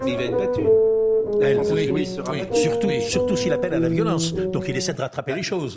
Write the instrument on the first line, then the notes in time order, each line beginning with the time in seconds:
tuba
0.00 C#4
0.31 B3
0.63 A3
1.25 G#3
1.87 F#3
2.50 A#3
3.12 B3
3.70 E3
4.34 F#3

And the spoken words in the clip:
Mais il va être battu. La France insoumise sera Surtout, surtout s'il appelle à la violence. Donc il essaie de rattraper les choses.